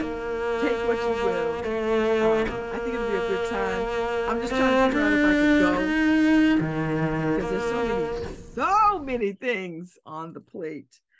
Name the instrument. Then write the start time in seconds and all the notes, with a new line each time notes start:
cello
0.00 A#3
1.63 A3
2.48 A#3
4.50 C4
4.92 D4
5.76 D#4
6.60 D#3
7.40 A#3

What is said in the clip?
take what you will. Uh, I think it'll be a good time. I'm just trying to figure out if I could go because there's so many, so many things on the plate.